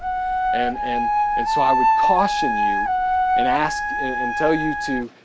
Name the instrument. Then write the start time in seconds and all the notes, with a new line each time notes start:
flute
0.00 F#5
0.73 G#5
1.44 A5
2.15 G#5
2.86 F#5
3.59 G#5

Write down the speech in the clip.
And, and, and so I would caution you and ask and tell you to